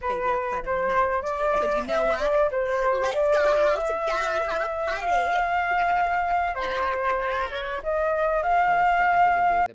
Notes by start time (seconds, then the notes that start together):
0.01 B4
0.65 C5
1.22 D5
1.87 E5
2.19 D5
2.51 C5
3.13 D5
3.75 E5
5.00 F5
6.55 C5
7.50 C#5
7.83 D#5
8.42 F5